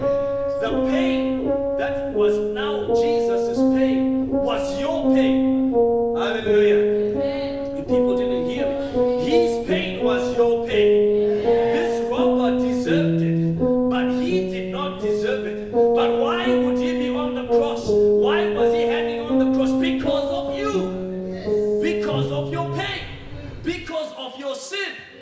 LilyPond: \new Staff \with { instrumentName = "tuba" } { \time 4/4 \tempo 4 = 84 cis'4 c'4 cis'4 gis4 | ais4 c'4 cis'4 c'4 | ais4 gis4 cis'4 b4 | cis'8 b8 ais8 fis8 b8 ais8 gis4 |
ais4 b4 e4 b4 | fis4 gis4 ais4 b4~ | b8 ais8 gis4 ais4 c'4 | cis'4 fis4 gis4 cis4 | }